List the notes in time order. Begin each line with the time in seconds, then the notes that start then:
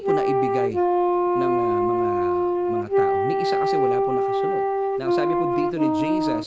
0.00 G4
0.69 F4
2.87 G4
5.00 F4
5.72 D#4